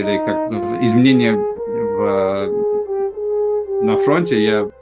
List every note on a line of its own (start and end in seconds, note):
0.01 0.51 D#4
0.51 1.03 F4
1.03 1.55 G#4
1.56 2.35 A#4
2.36 2.86 G#4
2.86 3.12 G4
3.13 3.65 G#4
3.65 4.17 G4
4.17 4.69 G#4